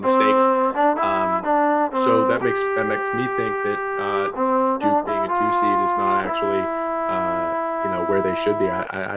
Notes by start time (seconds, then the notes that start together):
0.02 C4
0.74 D4
0.96 E4
1.43 D4
1.91 C4
2.41 G4
4.35 C4
4.79 D4
5.06 E4
5.28 F4
6.26 E4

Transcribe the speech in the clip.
mistakes. Um, so that makes that makes me think that uh, Duke being a two seed is not actually uh, you know where they should be. I,